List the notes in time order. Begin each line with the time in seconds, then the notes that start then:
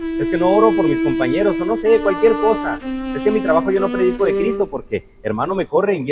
0.00 E4
1.85 D4
2.81 C4
3.76 B3
4.19 G3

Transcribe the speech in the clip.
Es que no oro por mis compañeros o no sé, cualquier cosa. Es que en mi trabajo yo no predico de Cristo porque, hermano, me corren y